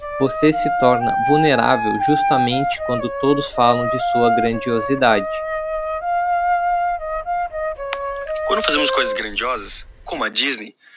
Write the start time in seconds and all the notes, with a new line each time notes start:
0.00 D5
0.24 D#5
0.51 F5
1.00 G5
1.51 G#5
1.99 G5
2.50 F5
2.77 D#5
2.99 C#5
3.53 D#5
3.99 F5
4.51 C#5
5.02 D#5
6.00 F5
6.98 D#5
7.24 F5
7.50 D#5
7.76 C#5
8.26 D#5
8.74 C5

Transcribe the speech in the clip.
você se torna vulnerável justamente quando todos falam de sua grandiosidade. Quando fazemos coisas grandiosas, como a Disney,